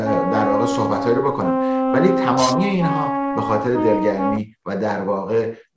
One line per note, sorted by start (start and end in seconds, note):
0.00 1.38 C#4
1.38 2.75 C4
2.75 3.68 C#4
3.70 4.14 D#4
4.14 4.37 C#4